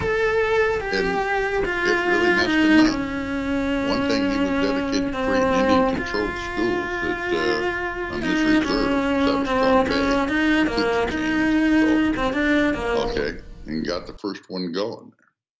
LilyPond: \new Staff \with { instrumentName = "cello" } { \time 4/4 \tempo 4 = 146 a'2 g'2 | f'2 dis'4 cis'4~ | cis'1~ | cis'8 c'2 f'4.~ |
f'1 | dis'4 cis'2 c'4 | cis'4 dis'4 ais4 dis'4~ | dis'4. c'8 d'4 ais4 | }